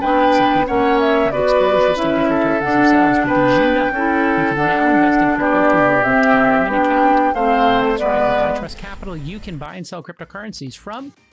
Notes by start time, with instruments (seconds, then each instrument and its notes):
0.00 bassoon B3, clarinet D4, oboe B4, flute G5
0.65 bassoon A#3, clarinet C#4, oboe C#5, flute F#5
0.99 flute E5
1.31 bassoon B3, clarinet F#4, oboe B4, flute D5
1.94 bassoon C#4, clarinet E4, flute E5
2.29 oboe A4
2.60 clarinet D4, bassoon D4, flute F#5
3.26 bassoon B3, oboe B4, flute G5
3.90 bassoon C#4, oboe A4
3.96 clarinet E4
4.54 bassoon D4, clarinet D4, flute F#5
5.37 bassoon B3, oboe G4, flute D5
6.02 clarinet C4, bassoon C4, flute E5
6.67 bassoon B3, clarinet D4, flute G5
7.34 bassoon A3, clarinet C4, oboe C5, flute F5
7.83 flute A4
7.97 bassoon G#3, clarinet B3, oboe B4, flute D5